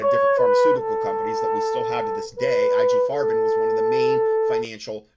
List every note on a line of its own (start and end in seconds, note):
0.00 0.37 C#5
0.37 0.75 B4
0.75 2.31 A4
2.36 3.11 B4
3.11 4.65 A4